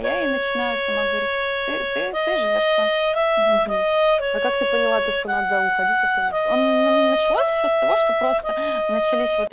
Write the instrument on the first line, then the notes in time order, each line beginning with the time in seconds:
clarinet
0.02 C#5
2.12 D#5
3.14 E5
3.67 D#5
4.20 C#5
5.26 F#5
6.32 D#5
7.35 E5
8.43 D#5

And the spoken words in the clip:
я ей начинаю сама говорить, ты, ты, ты жертва. Мгм. А как ты поняла то, что надо уходить оттуда? Он- Началось все с того, что просто начались вот